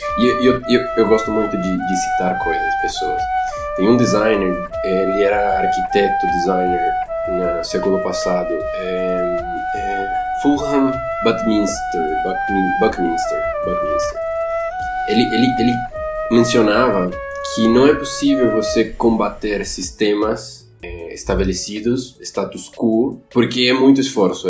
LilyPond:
\new Staff \with { instrumentName = "flute" } { \time 4/4 \tempo 4 = 102 d''4 e''2 fis''4 | g''4 fis''4 d''2 | e''4 fis''4 g''4 fis''4 | e''4 dis''2 e''4 |
fis''2 e''2 | fis''4 g''4 fis''8 e''8 d''4 | e''4 fis''2 dis''4~ | dis''4 cis''2 dis''4 | }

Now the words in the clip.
E eu, eu, eu gosto muito de, de citar coisas, pessoas. Tem um designer, ele era arquiteto, designer no século passado, é, é, Fulham Buckminster, Buckmin, Buckminster, Buckminster. Ele, ele, ele mencionava que não é possível você combater sistemas é, estabelecidos, status quo, porque é muito esforço.